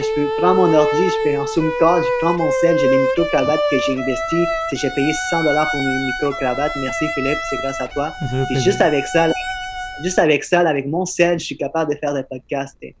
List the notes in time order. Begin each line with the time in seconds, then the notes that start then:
0.00 A4
1.58 B4
2.38 C5
3.16 D5
3.97 E5
4.74 F#5
6.30 E5
7.91 F#5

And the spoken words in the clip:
Je peux prendre mon ordi, je fais un Zoom call, je prends mon sel, j'ai des micro-cravates que j'ai investi. J'ai payé 600 dollars pour mes micro-cravates. Merci Philippe, c'est grâce à toi. Et juste avec ça, juste avec ça, avec mon sel, je suis capable de faire des podcasts.